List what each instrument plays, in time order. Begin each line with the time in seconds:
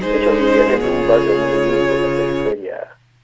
0.00 cello G#3, viola D#4, violin G#4 C5
0.80 cello C#3, viola F4, violin C#5